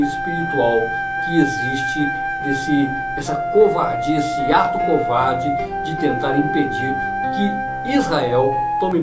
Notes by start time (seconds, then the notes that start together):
0.00 G5
3.25 F5
5.69 G5
8.14 G#5